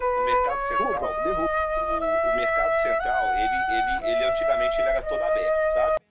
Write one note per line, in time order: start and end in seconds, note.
0.00 0.48 B4
0.48 0.98 C#5
1.00 2.00 D#5
2.00 2.99 E5
2.99 3.99 F#5
4.00 5.00 E5
5.02 5.97 D#5